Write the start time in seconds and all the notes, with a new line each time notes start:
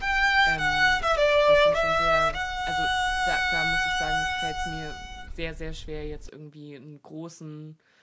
0.00 G5
0.57 F#5
1.02 E5
1.17 D5
1.74 E5
2.33 F#5